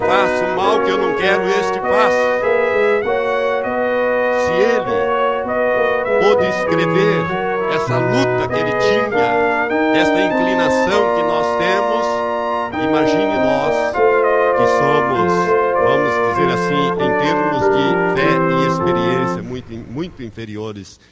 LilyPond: <<
  \new Staff \with { instrumentName = "trumpet" } { \time 4/4 \tempo 4 = 99 b'4 cis''2 dis''4 | e''4 fis''4 dis''2 | cis''4 dis''4 e''8 dis''8 cis''4~ | cis''4 b'4 dis''4 f''4 |
g''4 a''4 ais''2~ | ais''4 g''2 f''8 dis''8 | d''4 c''4 d''4 c''4 | d''8 c''8 ais'4 c''4 a'4 | }
  \new Staff \with { instrumentName = "horn" } { \time 4/4 fis'4. gis'8 ais'4 b'4~ | b'4 cis''4 b'2 | cis''4 b'2. | ais'4 fis'4 b'4 ais'4~ |
ais'4 c''4 d''2~ | d''4 ais'4 dis''8 d''8 c''4~ | c''8 ais'8 a'8 c''4 ais'8 a'4~ | a'4 g'2 f'4 | }
  \new Staff \with { instrumentName = "trombone" } { \time 4/4 dis'4 cis'4 fis'2 | gis'4 fis'2.~ | fis'2 b4 gis'4 | fis'8 e'8 dis'4 gis'4 d'4 |
dis'2 f'2~ | f'4 dis'2 f'4~ | f'1 | d'2 c'2 | }
  \new Staff \with { instrumentName = "tuba" } { \time 4/4 b4 ais4 fis4 b4 | ais8 gis8 ais4 b2 | ais4 b8 ais8 gis8 fis8 e4 | fis4 b,4 b8 gis8 ais4 |
dis'8 d'8 c'4 ais2~ | ais4 dis'8 d'8 c'8 ais8 a4 | ais4 f8 a8 ais4 f4 | fis4 g8 f8 e4 f4 | }
>>